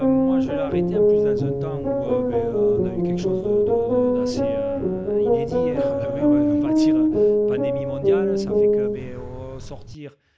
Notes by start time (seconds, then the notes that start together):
0.00 C4
0.47 C#4
0.71 F3
0.92 G#3
1.39 C#3
1.84 C#4
2.08 B3
2.32 A#3
2.52 G#3
2.77 F#3
2.96 F3
3.22 F#3
3.43 G#3
3.67 A#3
3.88 B3
4.36 C#4
4.83 F#3
5.05 G#3
5.25 A#3
5.51 B3
5.74 C#4
6.20 D4
6.65 D#4
7.13 G#3
7.57 C#4
8.02 G3
8.49 G#3